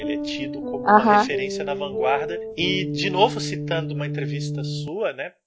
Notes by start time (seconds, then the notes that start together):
0.00 D4
0.62 B3
1.30 G3
1.91 A3
2.60 D3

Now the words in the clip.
Ele é tido como uma referência na vanguarda. E, de novo, citando uma entrevista sua, né?